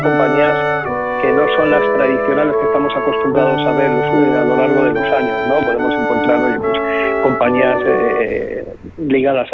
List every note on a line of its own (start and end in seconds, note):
0.00 0.42 D4
0.00 0.83 A4
0.00 0.82 D5
0.00 0.84 F#5
0.43 0.84 C#4
0.83 1.22 B3
0.83 1.66 F#4
0.83 2.50 B4
0.83 2.49 D5
1.22 1.63 A3
1.66 2.47 G#3
1.66 3.30 E4
2.47 3.29 A3
2.47 7.00 A4
2.47 3.32 C#5
3.31 4.10 D3
3.31 4.96 D4
3.31 4.94 F#5
4.10 4.92 D4
4.94 5.76 C#4
4.94 5.76 E4
4.94 5.76 G5
5.76 6.58 D4
5.76 6.59 D4
5.76 6.60 F#5
6.60 7.42 A3
6.60 7.42 C#4
6.60 7.44 E5
7.00 7.41 G4
7.41 7.83 B3
7.41 7.83 D4
7.41 8.24 F#4
7.41 8.27 D5
7.83 8.24 A3
7.83 8.25 F#4